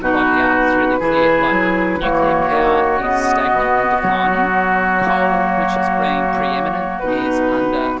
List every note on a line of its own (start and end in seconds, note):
0.00 1.00 B2
0.00 1.00 D#4
0.00 0.99 F#4
0.00 2.02 B4
0.99 1.50 E3
0.99 2.00 E4
0.99 1.99 G#4
1.50 2.00 F#3
1.99 2.49 E3
1.99 3.00 A#3
1.99 7.99 F#4
1.99 3.01 C#5
2.49 2.99 D#3
3.00 3.51 C#3
3.00 5.00 B3
3.00 4.01 D#5
3.51 4.01 B2
4.01 7.02 F#3
4.01 6.99 C#5
5.02 7.02 A#3
6.99 8.00 B2
6.99 8.00 D#4
6.99 7.99 B4